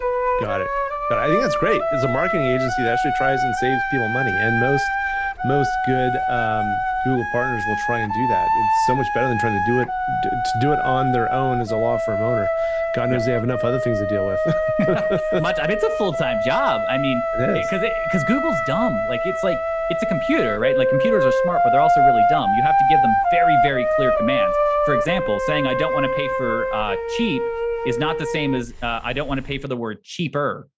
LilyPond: \new Staff \with { instrumentName = "flute" } { \time 4/4 \tempo 4 = 67 b'8 cis''8 d''4 e''4 fis''4 | g''2 fis''2 | gis''4 a''4 gis''4 fis''4~ | fis''4 e''2 dis''4~ |
dis''2 e''2~ | e''2. c''4 | f''4 g''4 f''8 dis''8 d''4 | c''2 ais'2 | }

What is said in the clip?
Got it. It. I think that's great. It's a marketing agency that actually tries and saves people money, and most most good um, Google partners will try and do that. It's so much better than trying to do it to do it on their own as a law firm owner. God knows yeah. they have enough other things to deal with. Much. I mean, it's a full time job. I mean, because because Google's dumb. Like it's like it's a computer, right? Like computers are smart, but they're also really dumb. You have to give them very very clear commands. For example, saying I don't want to pay for uh, cheap is not the same as uh, I don't want to pay for the word cheaper